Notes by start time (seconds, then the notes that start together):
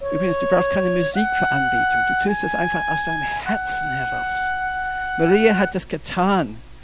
0.00 C#5
1.13 F#5
2.26 G#5
3.44 F#5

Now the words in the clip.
Übrigens, du brauchst keine Musik für Anbetung. Du tust das einfach aus deinem Herzen heraus. Maria hat das getan.